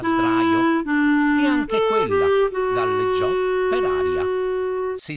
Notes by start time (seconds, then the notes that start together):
0.02 E4
0.84 D4
1.67 A4
2.08 G4
2.51 F#4